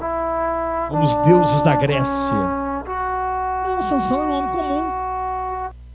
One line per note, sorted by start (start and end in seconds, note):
0.00 0.91 E4
0.91 1.86 D4
1.90 2.85 C#4
2.86 5.71 F#4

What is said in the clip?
como os deuses da Grécia. Não, Sansão era um homem comum.